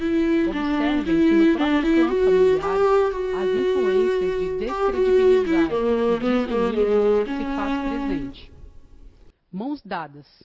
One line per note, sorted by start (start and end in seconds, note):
0.00 0.52 E4
0.52 1.04 D4
1.06 1.57 E4
1.58 1.83 D4
1.83 2.08 E4
2.08 2.60 F#4
2.61 3.11 G4
3.11 4.66 F#4
4.68 4.93 G4
4.93 5.45 F#4
5.46 5.70 E4
5.70 6.21 A#3
6.21 6.47 B3
6.50 6.73 A#3
6.73 7.25 G#3
7.26 8.30 C#4